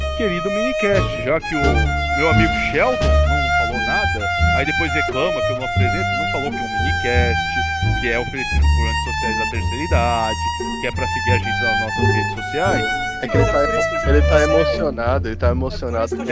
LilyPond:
\new Staff \with { instrumentName = "violin" } { \time 4/4 \tempo 4 = 129 dis''2. gis''16 f''8 g''16 | f''2 dis''4 f''4 | g''4 f''4 g''8 f''8 dis''4 | f''2 g''2~ |
g''2 gis''8 ais''4 a''8~ | a''8 ais''2. a''8~ | a''8 g''4 a''4 fis''4.~ | fis''8 e''2 d''4. | }